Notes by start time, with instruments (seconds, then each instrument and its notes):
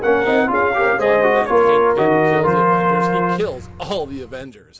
0.00 tuba A#3, trombone C#4, horn A#4, trumpet F#5
0.26 tuba C4, trombone D#4
0.47 tuba C#4, trombone F4, horn G#4, trumpet F5
0.74 trombone G4, horn A#4
0.98 tuba G#3, trombone G#4, horn C5, trumpet D#5
1.23 trombone F#4
1.45 tuba A#3, trombone F4, horn A#4, trumpet C#5
1.96 tuba D#3, trombone F#4, trumpet D#5
2.43 tuba F3, trombone F4, trumpet C5